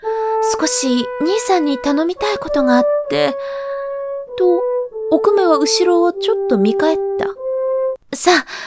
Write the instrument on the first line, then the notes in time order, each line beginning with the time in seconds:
horn
0.02 A4
0.59 B4
2.16 C#5
2.47 D5
3.04 C#5
4.27 B4
4.91 A4
6.13 G4
7.36 C5